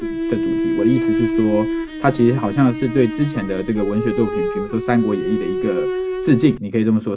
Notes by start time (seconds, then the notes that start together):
0.00 E4
1.87 D#4
3.75 G#4
4.69 F#4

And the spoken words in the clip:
的主题，我的意思是说，它其实好像是对之前的这个文学作品，比如说《三国演义》的一个致敬，你可以这么说。